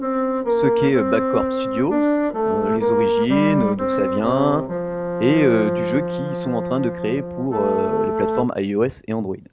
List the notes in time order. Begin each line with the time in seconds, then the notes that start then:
0.00 C4
0.44 A#3
0.91 C4
1.89 D4
2.33 A3
2.79 A#3
3.28 G3
3.77 C4
4.21 C3
4.67 F3
7.50 A3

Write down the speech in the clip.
ce qu'est euh, Backcorp Studio, les origines, d'où ça vient, et du jeu qu'ils sont en train de créer pour les plateformes iOS et Android.